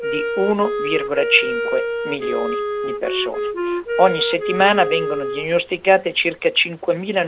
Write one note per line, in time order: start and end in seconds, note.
0.00 0.55 A#4
0.56 1.11 G#4
1.12 2.18 A#4
2.18 3.00 G#4
3.01 3.29 F#4
3.30 3.54 G#4
3.54 3.81 F4
3.85 4.38 A#4
4.38 5.47 G#4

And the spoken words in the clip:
di 1,5 milioni di persone. Ogni settimana vengono diagnosticate circa 5.000